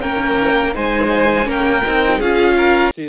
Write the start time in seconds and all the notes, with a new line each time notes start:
0.00 A#3 C#4 A#4 G5
0.74 G#3 D#4 C5 G#5
1.44 A#3 C#4 A#4
1.50 G5
1.85 C4 D#4
2.18 C#4 F4 G#4 F5
2.57 A#4